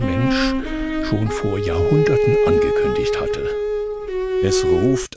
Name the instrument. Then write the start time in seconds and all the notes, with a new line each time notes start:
viola
0.00 C4
0.64 D#4
1.25 G#4
4.07 F#4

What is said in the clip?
Mensch schon vor Jahrhunderten angekündigt hatte. Es ruft